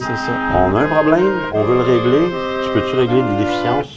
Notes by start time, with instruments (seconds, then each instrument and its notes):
0.00 bassoon G#3, clarinet C4, oboe D#4, flute G#4
0.75 clarinet D#4, oboe G#4, flute C5
1.16 oboe A#4
1.53 bassoon F3, clarinet G#4, oboe C5, flute D5
2.29 bassoon C4, clarinet G4, flute D#5
3.06 bassoon D4, clarinet F4, flute F5
3.45 oboe B4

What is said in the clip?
C'est ça. On a un problème, on veut le régler. Tu peux-tu régler des déficiences?